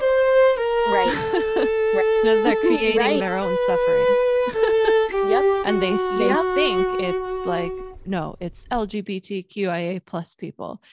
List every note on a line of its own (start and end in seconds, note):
0.00 0.57 C5
0.57 1.14 A#4
1.14 3.41 A4
3.41 4.53 B4
4.53 5.09 A4
5.11 5.67 G4
5.67 7.93 F#4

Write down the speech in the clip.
Right. Right. You know, they're creating Right. their own suffering. Yep. And they they Yep. think it's like no it's lgbtqia plus people.